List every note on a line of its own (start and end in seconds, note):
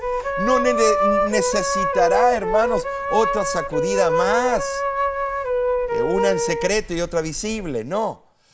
0.00 0.22 B4
0.23 0.63 C#5
0.63 1.29 D5
1.30 1.51 B4
1.51 1.92 C#5
1.92 2.36 B4
2.41 2.61 A4
2.61 2.82 B4
2.83 3.70 C#5
3.71 4.57 B4
4.57 5.44 C#5
5.44 5.87 B4
5.87 6.74 A#4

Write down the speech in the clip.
No necesitará, hermanos, otra sacudida más. Eh, una en secreto y otra visible, no.